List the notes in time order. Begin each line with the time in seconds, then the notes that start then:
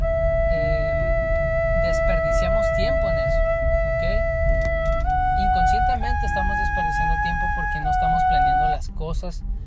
0.00 E5
5.03 F#5
6.00 G#5
7.83 F#5